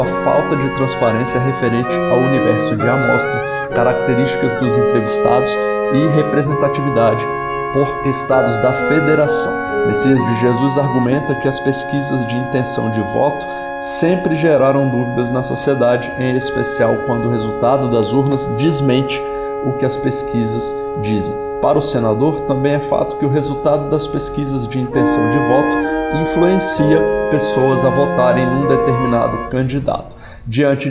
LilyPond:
<<
  \new Staff \with { instrumentName = "trumpet" } { \time 4/4 \tempo 4 = 65 cis''2 dis''4 f''8 fis''16 gis''16 | fis''4 dis''2 cis''4~ | cis''4 f''4 fis''4 ais''4 | gis''1~ |
gis''2~ gis''8. f''4~ f''16~ | f''1~ | f''2. gis''4 | g''4 gis''2 cis''4 | }
  \new Staff \with { instrumentName = "horn" } { \time 4/4 ais'2 c''4 cis''4~ | cis''2 c''4 gis'4~ | gis'4 cis''2.~ | cis''1~ |
cis''1~ | cis''1~ | cis''2. ais'4~ | ais'4 c''2 ais'4 | }
  \new Staff \with { instrumentName = "trombone" } { \time 4/4 cis'4 fis'2 gis'4 | ais'4 gis'4. fis'8 f'4~ | f'4 gis'4 cis'4 fis'4 | f'1~ |
f'4.~ f'16 gis'2~ gis'16~ | gis'1~ | gis'2. f'4 | dis'2 f'2 | }
  \new Staff \with { instrumentName = "tuba" } { \time 4/4 fis2 f8 dis8 cis4 | fis4 gis2 cis4~ | cis4 cis'8 b8 ais8 gis8 fis4 | cis'1~ |
cis'1~ | cis'1~ | cis'2. d'4 | dis'4 gis4 f4 ais4 | }
>>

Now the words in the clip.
a falta de transparência referente ao universo de amostra, características dos entrevistados e representatividade por estados da federação. Messias de Jesus argumenta que as pesquisas de intenção de voto sempre geraram dúvidas na sociedade, em especial quando o resultado das urnas desmente o que as pesquisas dizem. Para o senador, também é fato que o resultado das pesquisas de intenção de voto influencia pessoas a votarem num determinado candidato. Diante